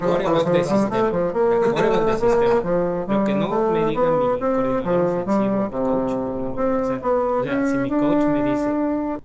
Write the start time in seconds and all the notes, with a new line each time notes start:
0.00 F3
0.24 E3
0.44 F3
0.68 G3
0.89 A3
1.11 F3
1.33 A#3
1.75 A3
2.19 A#3
2.63 F3
3.06 G3
3.49 A3
3.94 B3
4.40 C4
4.84 F3
5.25 G3
5.70 C3
6.55 C4
7.02 B3
7.45 C#4
7.88 D4